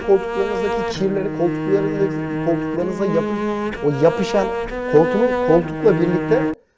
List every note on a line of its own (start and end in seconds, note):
0.00 0.94 A#3
0.95 2.79 D#3
2.79 3.72 G#3
3.75 4.68 A#3
4.69 5.62 B3
5.62 6.54 D#3